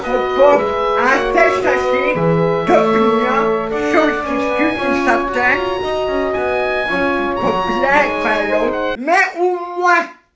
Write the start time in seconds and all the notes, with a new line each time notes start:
0.00 B3 F#4 B4 D#5
0.55 G#3 G#4 E5
1.05 A#3 F#4 C#5 F#5
1.36 E5
1.61 B3 B4 D#5
2.12 E3 G#4 E5
2.63 A3 A4 C#5
3.69 D4 D5 F#5
4.22 C#4 B4 G#5
4.48 B3
4.75 C#4 F4 C#5
5.27 F#4 A#5
5.52 F4
5.82 D#4 D#5
6.07 C#4
6.33 B3 G#5
6.87 C#4 F4 C#5
7.35 F#4 A#5
7.42 F#3
7.63 F4
7.92 G#3 D#4 G#5
8.47 C5
8.72 F#5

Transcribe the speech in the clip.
pas a fait chasser sur ce certain, un peu populaire l'autre, mais au moins,